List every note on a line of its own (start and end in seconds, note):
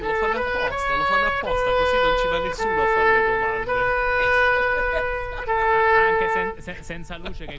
0.00 0.35 A4
0.35 0.70 B4
0.70 1.43 C#5
1.45 2.55 B4
2.58 3.67 A4
3.67 5.46 B4
5.46 6.56 A4